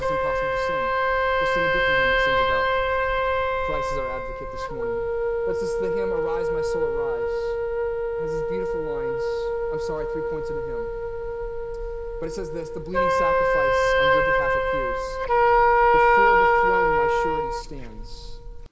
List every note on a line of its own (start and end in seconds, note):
0.00 4.68 C5
4.68 12.91 A#4
12.94 15.28 C5
15.28 17.63 A#4